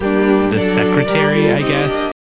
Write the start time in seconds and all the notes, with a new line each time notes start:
0.00 G3 A#3 D4 G4
0.52 F#3 D4 A4 D5
1.05 G3 G4 A#4
1.32 F4 A4
1.58 C4 D#4 G4 D#5
1.86 A#3 D4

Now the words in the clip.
the secretary, I guess,